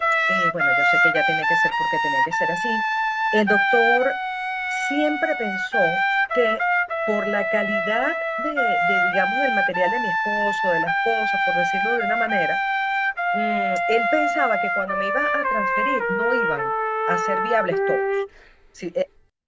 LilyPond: \new Staff \with { instrumentName = "trumpet" } { \time 4/4 \tempo 4 = 105 e''4 f''4 g''8 a''8 ais''4 | a''2 g''4 fis''4~ | fis''2 g''4 e''8 f''8 | e''2. f''4 |
g''4 a''2 g''4~ | g''4 f''8 g''4. f''4~ | f''2 d''4 c''4 | ais'4 a'2 g'4 | }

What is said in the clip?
eh, bueno, yo sé que ya tiene que ser porque tenía que ser así. El doctor siempre pensó que por la calidad de, digamos, del material de mi esposo, de las cosas, por decirlo de una manera, mm, él pensaba que cuando me iba a transferir no iban a ser viables todos. Sí, eh,